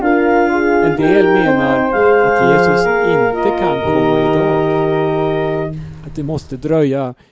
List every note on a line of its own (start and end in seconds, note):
0.00 0.95 D4
0.00 0.96 F4
0.00 0.50 A#4
0.00 0.98 F5
0.51 0.96 G#4
0.96 1.43 D#4
0.96 1.44 G4
0.96 1.45 A#4
0.96 1.91 G5
1.43 1.91 C4
1.43 1.92 D#4
1.43 2.84 C5
1.91 2.39 G#3
1.91 3.32 G#4
1.91 3.34 F5
2.39 2.84 F3
2.84 3.79 A#3
2.84 5.70 A#4
3.32 3.80 F4
3.32 5.72 D#5
3.82 5.74 D#3
3.82 5.72 G4